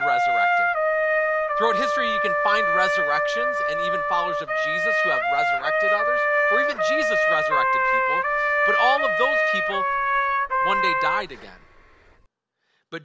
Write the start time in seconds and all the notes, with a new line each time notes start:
0.00 F5
0.74 D#5
1.48 D5
4.47 D#5
5.21 F5
5.64 D#5
5.98 D5
6.77 D#5
7.50 C5
8.23 D5
8.97 D#5
9.72 C#5
10.50 C5